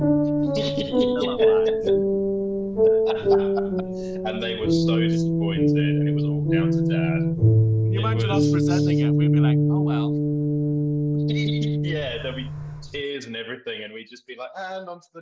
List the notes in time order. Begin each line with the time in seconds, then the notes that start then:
0.00 D4
0.45 C#4
0.92 B3
1.38 A3
1.84 G3
2.76 A3
3.24 G3
3.70 F#3
4.63 E3
5.54 D3
6.45 E3
7.40 A2
8.30 D3